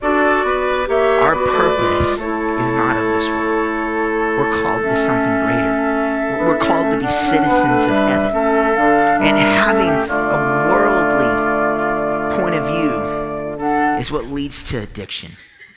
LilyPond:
<<
  \new Staff \with { instrumentName = "flute" } { \time 4/4 \tempo 4 = 137 d''2 e''4 d''4~ | d''4 cis''2.~ | cis''2. e''4~ | e''1 |
fis''2 e''2 | f''4 e''2 d''4~ | d''1~ | d''2. fis''4 | }
  \new Staff \with { instrumentName = "oboe" } { \time 4/4 a'4 b'4 cis''4 b'4~ | b'4 a'2.~ | a'1~ | a'1~ |
a'4 b'2 a'4~ | a'4 ais'4 a'8 g'8 f'4~ | f'1~ | f'2. a'4 | }
  \new Staff \with { instrumentName = "clarinet" } { \time 4/4 fis'2 g'4 fis'4 | f'4 e'2.~ | e'2. cis'4~ | cis'2~ cis'8 d'8 e'8 cis'8 |
d'2. cis'4 | d'2 cis'4 a4~ | a1~ | a2. d'4 | }
  \new Staff \with { instrumentName = "bassoon" } { \time 4/4 d'4 b4 ais4 b8 a8 | gis4 a2.~ | a1~ | a2~ a8 b8 cis'8 a8 |
d'8 cis'8 b8 a8 g4 a4 | d4 g4 a4 d4~ | d1~ | d1 | }
>>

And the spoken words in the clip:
Our purpose is not of this world. We're called to something greater. We're called to be citizens of heaven. And having a worldly point of view is what leads to addiction.